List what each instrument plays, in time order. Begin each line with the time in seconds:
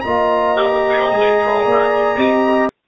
0.00 tuba A#3, trombone F4, horn D#5, trumpet A#5
0.56 trombone G4
1.11 tuba G#3, trombone G#4
1.64 tuba A#3, horn D5
2.17 tuba C4, trombone G4, horn D#5